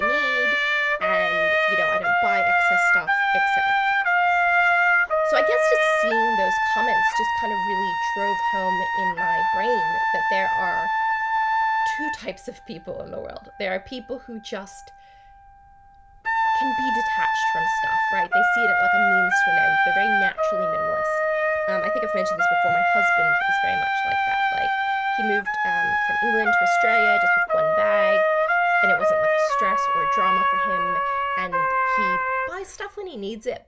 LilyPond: \new Staff \with { instrumentName = "trumpet" } { \time 4/4 \tempo 4 = 59 d''4 dis''4 f''4 g''4 | f''4 dis''4 a''4 ais''4~ | ais''4 a''2. | g''1 |
a''2 f''4 g''4 | dis''2 f''4 g''4~ | g''4 gis''4 f''4 dis''4 | f''8 dis''8 cis''2 c''4 | }